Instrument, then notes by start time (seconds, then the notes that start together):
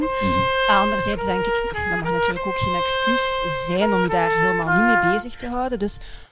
oboe
0.00 C5
1.17 A#4
1.73 G#4
2.04 A#4
2.35 C5
3.79 A#4
4.08 A4
4.65 F4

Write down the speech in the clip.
Mm -hmm. Anderzijds denk ik, dat mag natuurlijk ook geen excuus zijn om je daar helemaal niet mee bezig te houden. Dus